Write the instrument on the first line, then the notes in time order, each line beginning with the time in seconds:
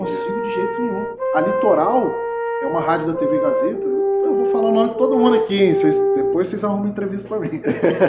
horn
0.01 A#4
1.18 C5
1.78 A#4
3.13 C5
3.73 G4
4.93 A4
5.48 G4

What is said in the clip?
consigo de jeito nenhum. A Litoral é uma rádio da TV Gazeta. Eu, vou falar o nome de todo mundo aqui, hein? Vocês- depois vocês arrumam entrevista pra mim.